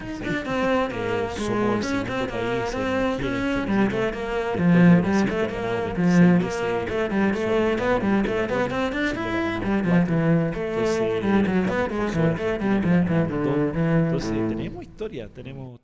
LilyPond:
\new Staff \with { instrumentName = "cello" } { \time 4/4 \tempo 4 = 131 dis'8 d'8 c'4 ais4 gis4 | cis'8 c'8 ais4 c'4 cis'4 | g8 a8 ais4 f4 g8 a8 | ais4 f4 ais4 a8 g8 |
a4 b8 g8 a8 b8 c'8 d'8 | e'4 g8 f8 e4 a4~ | a8 g8 fis8 b8 gis8 e8 a8 g8 | f8 e8 d4 e4 a,4 | }